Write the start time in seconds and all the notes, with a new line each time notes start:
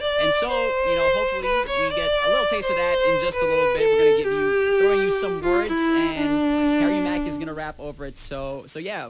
0.00 D5
0.48 C5
1.42 B4
1.67 C#5
1.90 D5
2.61 C5
3.32 B4
3.78 A4
4.23 G4
5.41 F4
5.69 E4
6.14 D4